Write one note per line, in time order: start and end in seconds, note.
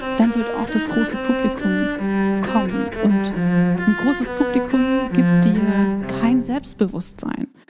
0.00 0.22 C4
0.24 0.68 A#3
0.68 0.89 D#4
0.89 1.11 D4
1.12 1.57 C4
1.59 1.99 D4
1.99 2.43 G3
2.46 2.69 C4
2.69 2.92 A#3
2.94 3.09 A3
3.09 3.31 G3
3.36 3.78 F3
3.78 4.22 F4
4.26 4.70 B3
4.71 5.10 C4
5.10 5.55 F3
5.57 6.01 G3
6.01 6.45 C3